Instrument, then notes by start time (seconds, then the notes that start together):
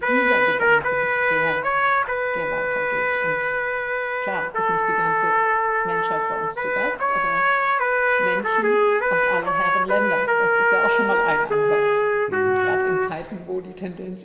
trumpet
0.01 B4
0.59 A#4
0.84 B4
1.63 C#5
2.07 B4
4.54 A4
6.55 B4
6.99 C#5
7.79 B4
8.43 A4
8.63 G#4
9.00 B4
9.45 C#5
9.88 B4
10.27 A#4
11.50 G#4
12.31 F#4